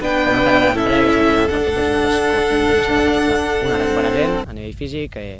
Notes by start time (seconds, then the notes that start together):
0.00 B3 D4 B4 G5
0.73 C#4 E4 A4 E5
1.48 D4 F#5
3.71 C4